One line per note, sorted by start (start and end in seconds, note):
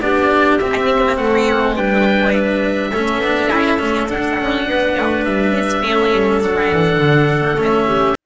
0.00 0.58 B3
0.00 0.60 D4
0.00 1.19 G4
0.00 0.58 D5
0.58 1.75 C4
0.58 1.17 C4
0.58 1.16 E5
1.16 1.75 A3
1.16 1.74 A4
1.16 1.75 F#5
1.74 2.92 G3
1.74 2.92 D4
1.74 2.90 B4
1.74 2.33 G5
2.33 4.08 E5
2.90 3.18 A3
2.90 3.23 C#4
2.90 4.65 A4
3.18 3.48 B3
3.18 3.51 D4
3.51 3.80 C#4
3.51 3.78 E4
3.78 4.09 A3
3.78 4.07 C#4
4.08 5.83 D4
4.08 4.38 D4
4.08 5.24 F#5
4.39 4.67 C#4
4.67 4.96 B3
4.67 5.83 B4
4.98 5.25 A3
5.24 5.83 G3
5.24 6.41 E5
5.83 6.12 A3
5.83 6.40 C#4
5.83 7.86 A4
6.12 6.41 G3
6.40 6.70 F#3
6.40 7.57 D4
6.40 7.60 F#5
6.71 6.98 E3
6.98 7.56 D3
7.57 8.15 A3
7.57 8.15 C#4
7.57 8.15 E5
7.86 8.15 G4